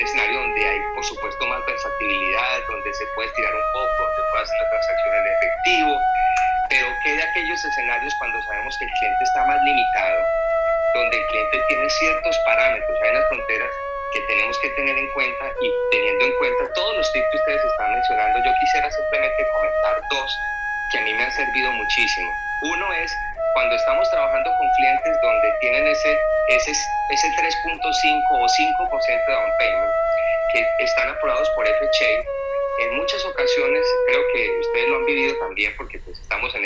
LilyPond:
\new Staff \with { instrumentName = "flute" } { \time 4/4 \tempo 4 = 54 gis'4 cis''2 dis''4 | e''4 fis''4 gis''2 | fis''4 e''4 dis''4 e''8 dis''8 | cis''2 b'4 dis''4 |
fis''4 dis''4 gis''2~ | gis''4 e''4 fis''8 e''8 dis''4 | gis''4 fis''4 e''2 | dis''4 cis''4 b'4 ais'4 | }